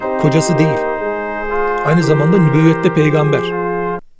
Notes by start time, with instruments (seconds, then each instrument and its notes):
0.00 tuba C4, trombone D#4, horn G4, trumpet C5
0.54 tuba A#3
0.99 tuba G#3, horn G#4
1.49 trombone F4
1.97 tuba E3, trombone G4, horn A#4
2.99 tuba F3, horn G#4
3.50 trombone F4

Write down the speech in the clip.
kocası değil. Aynı zamanda nübüvvette peygamber.